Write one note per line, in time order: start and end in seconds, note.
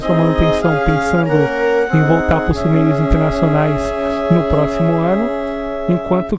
0.00 0.63 C4
0.00 0.63 D#4
0.00 1.25 G#4
0.00 0.61 D#5
0.61 1.90 C#4
0.61 1.27 C#4
0.61 1.24 F5
1.25 1.88 A#3
1.25 1.89 A#4
1.25 2.54 F#5
1.88 2.51 C4
1.88 2.52 D#4
1.88 6.31 G#4
2.52 6.31 C#4
2.52 3.79 C#4
2.52 6.31 E5
3.79 6.31 C#3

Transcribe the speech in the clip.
sua manutenção, pensando em voltar para os torneios internacionais no próximo ano, enquanto